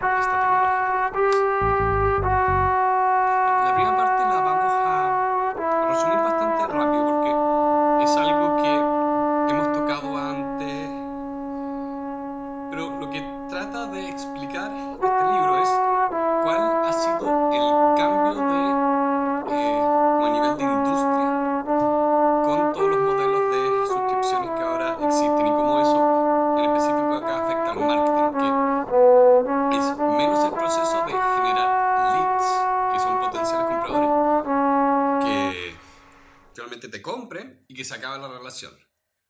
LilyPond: \new Staff \with { instrumentName = "trombone" } { \time 4/4 \tempo 4 = 54 fis'4 g'4 fis'2~ | fis'4 e'4 d'2~ | d'4 cis'2.~ | cis'4. fis'4 e'4 d'8~ |
d'8 cis'4 d'4 cis'4 d'8~ | d'8 g'4 fis'8 e'8 d'4.~ | d'8 e'8 d'8 cis'8 b8 cis'8 d'8 e'8 | fis'2 e'8 d'8 cis'4 | }